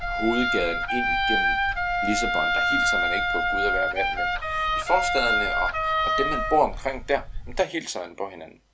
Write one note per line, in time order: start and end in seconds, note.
0.00 0.87 F5
0.87 1.75 G5
1.75 3.95 F5
3.95 4.16 G5
4.16 4.38 F5
4.41 4.85 D#5
4.85 5.72 F5
5.72 6.61 D#5